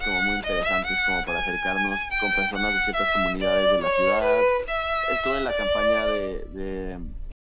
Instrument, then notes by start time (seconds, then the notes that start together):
violin
0.00 F#5
0.43 D#5
0.64 E5
0.84 F#5
1.27 G#5
2.10 G5
2.55 F#5
2.93 E5
3.40 D5
3.81 C#5
4.21 B4
4.67 E5
5.48 D5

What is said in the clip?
como muy interesantes como para acercarnos con personas de ciertas comunidades de la ciudad. Estuve en la campaña de, de